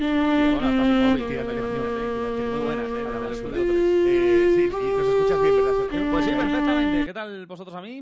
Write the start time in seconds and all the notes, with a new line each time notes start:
0.00 D4
0.60 C4
1.18 A#3
3.55 F4
4.71 G4
5.90 D4